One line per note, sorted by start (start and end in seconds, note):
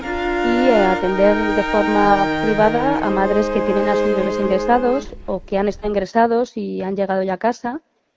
0.00 1.03 D4
0.00 1.03 F4
0.00 3.00 A#4
0.00 1.02 F5
1.02 5.03 D#4
1.02 2.03 D#4
1.02 3.02 G5
2.03 3.03 D#3
3.02 5.03 G#3
3.02 5.03 G#4
3.02 5.03 C5